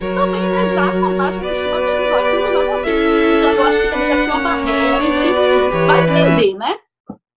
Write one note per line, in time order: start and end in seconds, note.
0.00 1.41 F#3
0.00 2.15 F#4
0.00 1.43 A#4
0.00 1.42 C#5
1.41 2.84 B3
1.41 2.85 B4
1.41 2.83 D5
2.16 2.85 G4
2.83 3.56 C#4
2.83 3.56 E4
2.83 3.91 A4
2.83 3.54 E5
3.56 4.27 D4
3.56 4.29 D4
3.56 4.64 F#5
3.91 4.27 B4
4.29 5.00 A#3
4.29 4.99 C#4
4.29 5.34 C#5
4.66 5.00 E5
4.99 5.72 B3
4.99 5.34 D4
4.99 5.71 D5
5.34 5.68 F#4
5.34 6.41 B4
5.68 6.43 E3
5.68 6.04 G4
5.68 6.07 C#5
6.07 6.42 C#4
6.07 6.24 D5
6.24 6.42 E5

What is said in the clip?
Também, né? Já com a baixa autoestima deles lá, que não tem nada a ver. Então eu acho que também já cria uma barreira e, gente, vai entender, né?